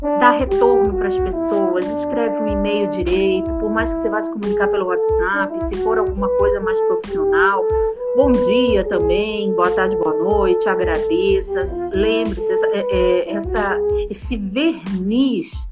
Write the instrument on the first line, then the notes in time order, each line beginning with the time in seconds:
horn
0.01 D4
0.47 G4
0.91 F#4
1.32 E4
1.75 D4
3.10 E4
4.40 G#4
4.85 A4
5.33 D4
5.49 E4
5.70 F#4
6.17 B4
6.59 A4
7.08 G4
7.51 A4
7.96 B4
8.82 G#4
9.27 A4
11.46 G4
11.70 F4
11.90 E4
12.36 A4
12.78 B4
13.26 E4
13.45 F#4
13.66 G#4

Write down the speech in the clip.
dá retorno para as pessoas, escreve um e-mail direito, por mais que você vá se comunicar pelo WhatsApp, se for alguma coisa mais profissional, bom dia também, boa tarde, boa noite, agradeça. Lembre-se, essa, é, é, essa, esse verniz